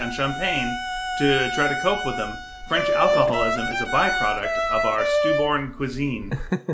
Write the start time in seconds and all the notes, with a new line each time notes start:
0.00 F#5
2.74 D5
3.33 E5
3.58 F#5
3.72 G5
3.85 F#5
4.42 E5
4.97 D5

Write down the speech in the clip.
and champagne to try to cope with them. French alcoholism is a byproduct of our stewborn cuisine.